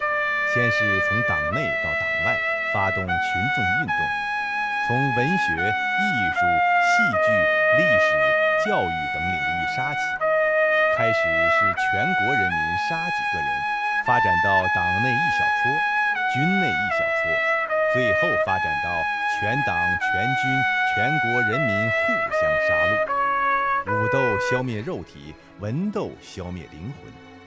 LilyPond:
\new Staff \with { instrumentName = "trumpet" } { \time 4/4 \tempo 4 = 78 d''2 e''2 | fis''4 gis''2~ gis''16 fis''8.~ | fis''16 f''4 dis''2 fis''8.~ | fis''4~ fis''16 dis''4 e''4 fis''8.~ |
fis''16 gis''2 a''8. gis''4~ | gis''4 fis''4 e''4 dis''4 | gis''2 fis''2 | e''4 dis''4 cis''4 b'4 | }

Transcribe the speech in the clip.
先是从党内到党外发动群众运动，从文学、艺术、戏剧、历史、教育等领域杀起，开始是全国人民杀几个人，发展到党内一小撮，军内一小撮。最后发展到全党全军全国人民互相杀戮，武斗消灭肉体，文斗消灭灵魂，